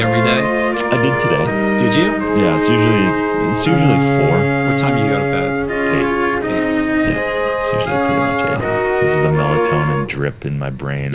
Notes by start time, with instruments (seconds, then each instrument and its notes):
0.00 double bass A3, cello F4, saxophone C5, trumpet F5
0.36 trumpet D#5
0.72 double bass A#3, saxophone A#4, trumpet D5
1.10 double bass G#3
1.46 double bass G3, cello D#4, trumpet D#5
2.19 double bass G#3, saxophone G#4, trumpet C5
3.65 double bass C#3, cello C#4, trumpet F5
5.68 double bass C#4, cello F4, trumpet D#5
6.01 trumpet C#5
6.41 double bass C4, cello D#4, trumpet D#5
7.12 double bass G#3, cello G#4, saxophone C5
7.85 double bass C#4, saxophone C#5, trumpet F5
8.59 double bass D#4, cello F#4, saxophone A#4, trumpet D#5
9.32 double bass A#3, cello F4, trumpet C#5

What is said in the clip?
every day? I did today. Did you? Yeah, it's usually it's usually four, What time do you go to bed? eight. Eight. Yeah, it's usually pretty much 8 Uh-huh. This is the melatonin drip in my brain.